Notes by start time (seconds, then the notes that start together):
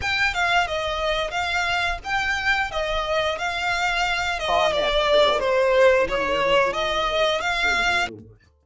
0.01 G5
0.33 F5
0.67 D#5
1.31 F5
2.03 G5
2.71 D#5
3.38 F5
4.39 D#5
4.72 D5
5.39 C5
6.08 C#5
6.73 D#5
7.40 F5